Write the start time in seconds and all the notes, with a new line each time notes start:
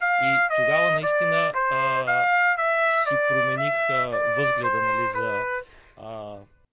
0.00 F5
0.49 D#5
1.02 D5
1.54 C5
2.06 F5
2.57 E5
3.05 D5
3.57 E5
4.12 D5
4.63 C5
5.14 B4